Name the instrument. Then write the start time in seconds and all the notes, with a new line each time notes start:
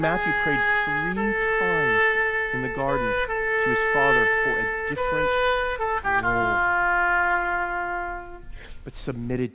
oboe
0.00 G#4
1.16 A4
2.87 B4
3.27 A4
4.96 B4
5.78 A4
6.03 G4
6.22 F4